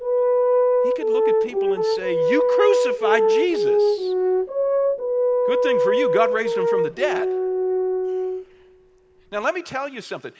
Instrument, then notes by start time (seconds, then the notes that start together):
horn
0.00 B4
0.99 A4
1.52 G4
1.76 A4
2.01 B4
2.98 A4
3.50 G#4
3.97 F#4
4.47 C#5
4.98 B4
6.42 A#4
6.96 F#4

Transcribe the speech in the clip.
He could look at people and say, You crucified Jesus. Good thing for you, God raised him from the dead. Now, let me tell you something.